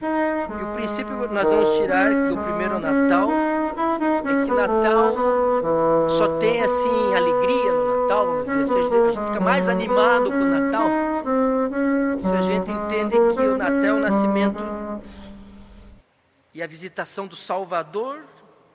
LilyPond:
\new Staff \with { instrumentName = "bassoon" } { \time 4/4 \tempo 4 = 128 dis'4 gis2 dis4 | cis'4 gis4 cis'4 dis'4 | e'8 dis'8 cis'8 b8 a4 b4 | e2 b2~ |
b2 cis'8 b8 ais8 gis8 | fis4 b4 cis'4 dis'4 | c'4 cis'4 fis4 gis4 | ais8 c'8 cis'4 g4 gis4 | }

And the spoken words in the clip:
E o princípio que nós vamos tirar do primeiro Natal é que Natal só tem assim alegria no Natal, vamos dizer. Se a gente, a gente fica mais animado com o Natal, se a gente entende que o Natal é o nascimento e a visitação do Salvador